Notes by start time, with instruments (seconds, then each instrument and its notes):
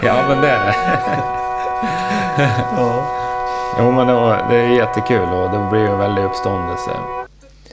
0.00 double bass A#3, trombone F#4, saxophone C#5, oboe F#5
1.00 double bass B3, saxophone B4, oboe D#5